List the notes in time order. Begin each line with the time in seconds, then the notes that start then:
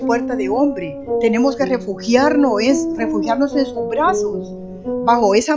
0.00 C4
0.52 C#4
1.07 A#3
1.59 F#3
2.18 B3
2.69 E4
2.98 D#4
3.23 C#4
3.50 B3
3.74 A#3
4.05 G#3
4.30 F#3
4.84 B3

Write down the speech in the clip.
puerta de hombre. Tenemos que refugiarnos, es refugiarnos en sus brazos, bajo esa